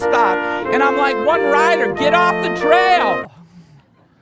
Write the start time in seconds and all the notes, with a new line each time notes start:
0.00 A#3 D4 F4 A#4
0.63 A3 C4 C5
1.27 G3 A#3 D5
1.94 F3 A3 D#5
2.58 A#3 D5
2.90 C4 D#5